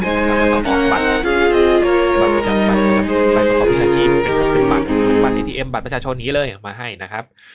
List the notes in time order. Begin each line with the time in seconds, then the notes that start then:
0.00 G#3 D#4 C5 G#5
0.63 A#3 C#4 A#4 F#5
0.92 C4 D#4
1.22 C#4 F4 G#4 F5
1.51 C4 D#5
1.82 A#3 A#4 C#5
2.16 G#3
2.43 G3 D#4 D#5
2.73 C#5
3.03 G#3 G#4 C5
3.63 C#3 F4 A#4
4.24 D#3 D#4 G4
4.57 C#4
4.86 G#2 C4 D#4 G#4